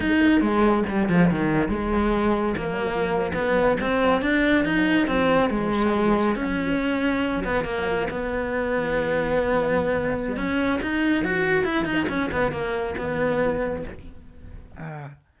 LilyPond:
\new Staff \with { instrumentName = "cello" } { \time 4/4 \tempo 4 = 139 dis'4 gis4 g8 f8 dis4 | gis2 ais4.~ ais16 b16~ | b8. c'4 d'4 dis'4 c'16~ | c'8. gis2 cis'4~ cis'16~ |
cis'4~ cis'16 b8 ais4 b4~ b16~ | b1 | cis'4 dis'4 fis'4 e'8 dis'8 | cis'8 b8 ais4 b2 | }